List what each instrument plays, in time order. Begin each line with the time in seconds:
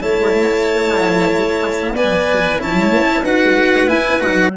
0.00 tuba A3, cello E4, clarinet C#5, violin A5
1.93 tuba B3, cello B4, clarinet D5, violin G#5
2.59 tuba C#4, cello E4, clarinet C#5, violin A5
3.22 tuba D#4, cello F#4, clarinet B4, violin F#5
3.87 cello E4, tuba E4, violin G#5
4.19 tuba D#4, cello F#4, violin F#5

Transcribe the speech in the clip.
pour revenir sur la décroissance, donc qui est le, le mot que j'ai choisi pour mon